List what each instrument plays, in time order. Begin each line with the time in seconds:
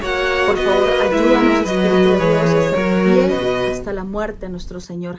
0.00 cello A#3, viola F#4, violin C#5 F#5
0.55 cello B3, violin B4 D#5
0.82 cello A#3
1.10 cello G#3, viola E4, violin E5
1.37 violin A#4
1.61 cello F#3, violin B4 D#5
1.68 viola F#4
2.18 cello E3, viola G#4, violin C#5
2.72 cello F#3, viola F#4, violin A#4
3.27 cello B2, violin B4 D#5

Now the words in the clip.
Por favor, ayúdanos, Espíritu de Dios, a ser fiel hasta la muerte a nuestro Señor